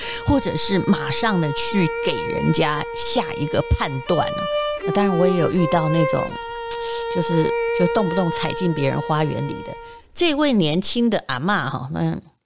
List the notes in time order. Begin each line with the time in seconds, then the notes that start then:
0.00 A#4
4.06 D5
4.81 G4
5.56 C5
6.29 A#4